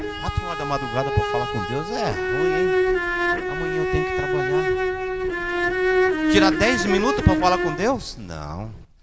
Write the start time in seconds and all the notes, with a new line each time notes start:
0.00 G#4
2.12 F#4
2.94 F4
3.39 F#4
5.30 F4
5.70 F#4
6.10 D#4
6.54 F4
6.87 F#4
6.99 G#4
7.19 D#4
7.42 F4